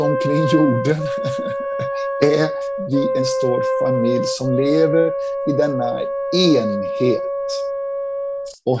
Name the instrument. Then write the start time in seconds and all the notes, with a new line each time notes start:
horn
0.00 C5
0.97 C#5
2.92 C5
4.40 C#5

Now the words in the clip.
omkring jorden är vi en stor familj som lever i denna enhet. Och